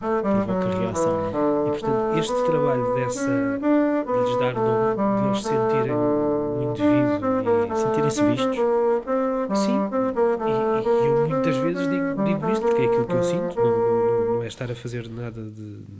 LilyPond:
\new Staff \with { instrumentName = "bassoon" } { \time 4/4 \tempo 4 = 133 a8 g8 fis4 e4 d4 | a4 b2 cis'4 | d'4 b4 a4 g4 | a4 d2 d'4 |
c'8 ais8 a4 d'8 c'8 ais4 | c'4 g4 c'8 ais8 a4 | ais4 c'4 cis'4 g8 a8 | ais4 f4 ais2 | }